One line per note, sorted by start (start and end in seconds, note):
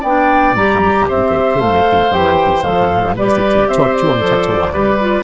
0.00 0.55 B3
0.00 0.56 D4
0.00 1.04 D5
0.00 0.55 G5
0.55 1.07 G3
0.55 1.60 G4
0.55 1.08 A#5
1.08 1.58 C4
1.08 3.15 C5
1.08 1.60 E5
1.58 2.10 A3
1.58 2.11 A4
1.58 2.12 F5
2.11 2.65 E3
2.11 2.63 G4
2.11 2.62 G5
2.62 3.16 F3
2.62 3.15 A4
2.62 3.14 F5
3.15 3.67 G3
3.15 4.17 G4
3.15 3.67 B4
3.15 3.68 D5
3.67 4.19 C4
3.67 4.73 C5
3.67 3.93 E5
3.93 5.22 D5
4.17 4.74 F3
4.17 4.69 A4
4.73 5.22 G3
4.73 4.99 G4
4.73 5.22 B4
5.00 5.22 F4